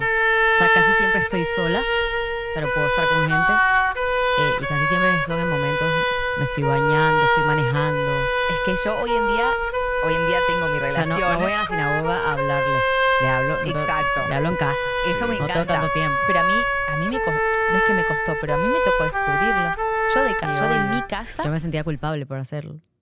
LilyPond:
\new Staff \with { instrumentName = "oboe" } { \time 4/4 \tempo 4 = 91 a'2 ais'2 | b'4 fis'4 b'4 cis''4 | b'2 ais'4.~ ais'16 b'16~ | b'4.~ b'16 ais'4 b'4~ b'16~ |
b'8. cis''8 dis''8 gis'8 ais'8 c''4~ c''16~ | c''8. cis''4 b'2 cis''16~ | cis''2 a'2 | b'4 g'4 a'4 g'4 | }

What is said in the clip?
O sea, casi siempre estoy sola, pero puedo estar con gente. eh, y casi siempre son en momentos, me estoy bañando, estoy manejando. Es que yo hoy en día, hoy en día tengo mi O sea, relación. no, no voy a la sinagoga a hablarle. Le hablo. no Exacto. Le hablo en casa. Eso me No encanta. tanto tiempo. Pero a mí, a mí me costó, no es que me costó, pero a mí me tocó descubrirlo. Yo de, ca- yo de mi casa. Yo me sentía culpable por hacerlo.